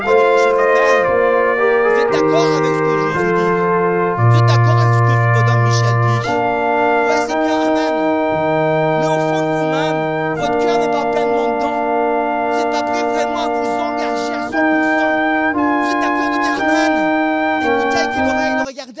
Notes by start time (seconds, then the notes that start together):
0.00 A3 F4 C5 F5
0.57 D#5
1.03 A#3 D5
1.57 G4 A#4
1.83 G#4
2.08 D#3 G4 C5
3.13 F3 F4 A4
4.17 A#2 A#4 D5
6.23 A#3 D4 F5
7.27 D#4 G5
8.31 D#3
10.36 A#3 D4 F5
14.49 D#4 G5
15.52 D4 F4 G#5
16.58 D#4 G5
17.61 A#3 C#4
18.16 C4 D#4